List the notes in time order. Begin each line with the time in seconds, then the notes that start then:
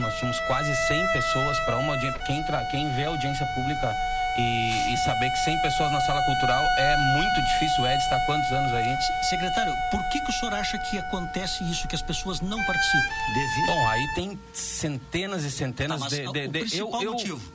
0.00 E5
2.19 F#5
12.56 G5
13.10 A5